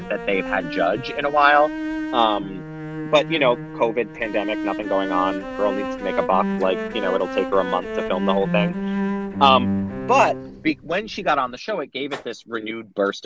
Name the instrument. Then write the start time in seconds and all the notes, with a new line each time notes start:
cello
0.00 A#3
0.33 C4
0.61 D4
0.95 A#3
1.22 D#4
2.41 D#3
4.21 D#4
4.84 D4
5.41 C4
5.99 B3
6.32 G3
6.63 A3
6.91 B3
7.21 C4
7.55 B3
7.82 A3
8.11 G3
8.43 F3
8.72 G3
9.34 G2
9.88 C3